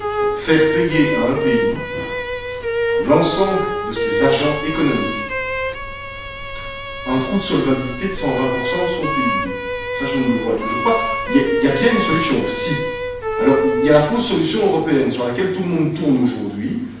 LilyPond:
\new Staff \with { instrumentName = "viola" } { \time 4/4 \tempo 4 = 136 gis'4 ais'4 b'4 ais'4 | b'2 ais'4 gis'4~ | gis'4 ais'4 cis''2 | c''4 cis''2.~ |
cis''2~ cis''8 b'4.~ | b'8 cis''4 b'2~ b'8 | cis''4. b'8 ais'8 b'8 cis''4 | b'2 a'2 | }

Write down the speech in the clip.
faire payer à un pays l'ensemble de ses agents économiques un trou de solvabilité de 120% de son PIB. Ça, je ne le vois toujours pas. Il y, a, bien une solution, si. Alors, il y a la fausse solution européenne sur laquelle tout le monde tourne aujourd'hui,